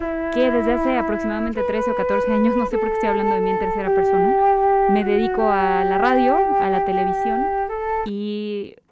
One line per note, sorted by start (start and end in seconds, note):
0.00 1.52 E4
1.55 2.70 B4
2.71 3.84 A4
3.84 5.00 G4
5.00 5.38 F#4
5.38 7.68 G4
7.68 8.07 A4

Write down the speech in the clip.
que desde hace aproximadamente 13 o 14 años, no sé por qué estoy hablando de mí en tercera persona, me dedico a la radio, a la televisión y